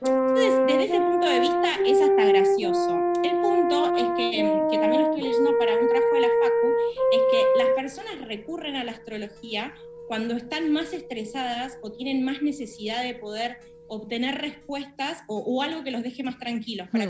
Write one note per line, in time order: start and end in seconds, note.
0.02 0.87 C4
0.87 1.74 F4
1.75 2.61 G4
2.61 4.33 F4
4.33 5.20 D#4
5.21 6.95 A#4
6.96 7.82 C5
7.82 14.77 A#4